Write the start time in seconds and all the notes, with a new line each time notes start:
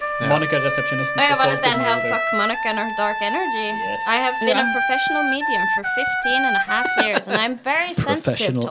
0.00 D5
1.71 E5
2.52 A5
4.54 G5
5.39 A5
5.82 F#5
6.23 G5
6.67 F#5